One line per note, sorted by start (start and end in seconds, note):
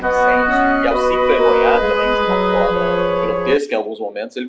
0.00 0.90 B3
0.00 0.45 B3
0.00 0.89 F#4
0.00 2.70 D#5
0.47 0.91 C#4
0.89 1.35 B3
0.89 1.77 F#4
0.89 3.57 B4
1.37 1.81 A#3
1.77 2.26 G#3
1.77 3.56 G#4
2.26 2.68 F#3
2.68 3.57 F3
2.68 3.57 C#5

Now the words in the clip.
ele sente e ao se envergonhar também de uma forma grotesca em alguns momentos, ele